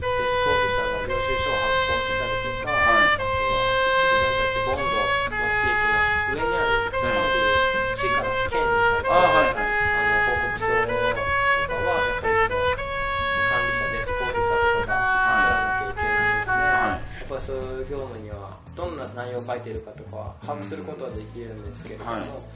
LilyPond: \new Staff \with { instrumentName = "oboe" } { \time 4/4 \tempo 4 = 113 b'2 c''2~ | c''4 d''4 c''2~ | c''4 cis''4 gis'2 | ais'4 c''2 cis''8 c''8 |
ais'4 c''4 gis'2 | a'8 b'8 cis''4 b'4 a'8 b'8 | cis''2~ cis''8 b'8 ais'4 | fis'2 gis'4 fis'4 | }